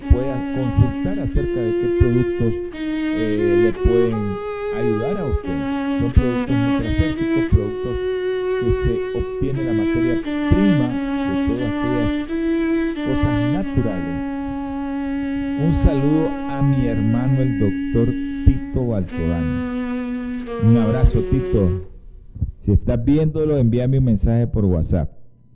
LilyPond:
\new Staff \with { instrumentName = "viola" } { \time 4/4 \tempo 4 = 88 cis'2 f'2 | dis'4 f'8 fis'8 gis'2 | cis'4 b8 cis'8 dis'8 e'8 fis'4~ | fis'2 e'4 d'4 |
cis'4 d'4 e'4 d'4 | cis'1~ | cis'1 | b2 ais4 fis4 | }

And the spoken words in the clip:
Puede consultar acerca de qué productos eh, le pueden ayudar a usted. Son productos nutracéuticos, productos que se obtiene la materia prima de todas aquellas cosas naturales. Un saludo a mi hermano el doctor Tito Baltodano. Un abrazo, Tito. Si estás viéndolo, envíame un mensaje por WhatsApp.